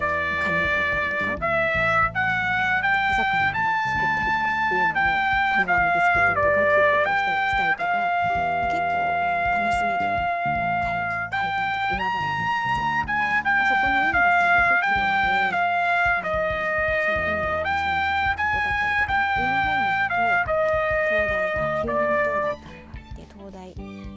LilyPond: \new Staff \with { instrumentName = "trumpet" } { \time 4/4 \tempo 4 = 85 d''2 e''4 fis''4 | g''4 a''2 g''4 | f''4 d''4 g''4 f''4~ | f''1 |
g''4 ais''4. gis''8 g''4 | f''4 g''4 f''4 dis''4~ | dis''4 g''4 gis''4 g''4~ | g''8 f''8 dis''2 d''4 | }